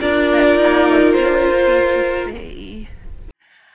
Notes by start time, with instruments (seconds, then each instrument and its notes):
0.00 cello D4, viola F4, violin A#4 D5
0.56 cello D#4
1.12 cello F4, violin C5